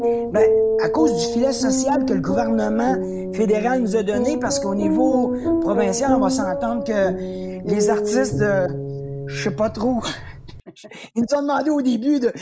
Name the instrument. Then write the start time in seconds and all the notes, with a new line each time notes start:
tuba
0.00 A#3
0.34 A3
0.96 A#3
1.59 C4
2.27 C#4
2.85 F#3
4.13 B3
4.45 C#4
4.80 D#4
5.09 B3
5.44 E4
5.73 A#3
6.07 C4
6.38 C#4
7.02 F#3
7.65 G#3
8.31 C#3